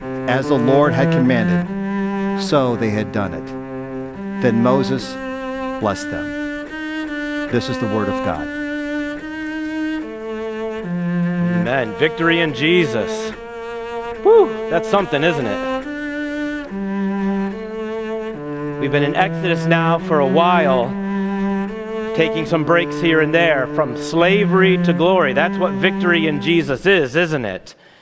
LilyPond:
\new Staff \with { instrumentName = "cello" } { \time 4/4 \tempo 4 = 72 c8 d8 e8 f8 g4 c4~ | c4 g4 c'4 d'4 | dis'8 d'8 c'4 d'4 dis'4 | a4 f4 ais4 a4 |
ais4 a4 ais8 c'8 d'4 | g4 a4 d4 e4 | fis4 g4 a4 d4~ | d4 f4 g2 | }